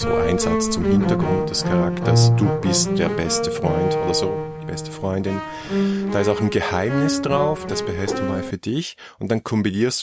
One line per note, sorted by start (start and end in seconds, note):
0.00 0.41 A#3
0.41 0.81 A3
0.82 1.02 G3
1.03 1.22 F3
1.22 1.63 D#3
1.63 2.03 F3
2.03 2.43 A#2
2.43 2.63 D#3
2.64 2.84 F3
2.84 3.04 G3
3.06 3.24 G#3
3.24 3.64 A#3
3.64 5.26 D#3
5.26 5.66 D#4
5.67 6.08 G3
6.08 6.87 G#3
6.87 7.28 C#4
7.28 7.67 F#3
7.67 8.08 G#3
8.11 8.51 C4